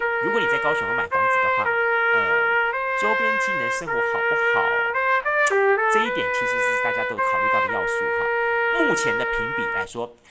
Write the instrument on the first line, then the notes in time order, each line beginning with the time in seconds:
trumpet
0.00 A#4
1.11 C5
1.65 A#4
2.72 C5
3.87 A#4
4.94 C5
5.24 D5
5.50 G4
5.77 A4
6.04 B4
7.17 C5
7.68 A#4